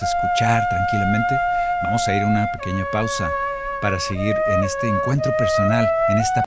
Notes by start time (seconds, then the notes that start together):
0.00 F5
2.58 C#5
4.14 D#5
4.61 C#5
5.17 D#5
5.68 E5
6.19 F#5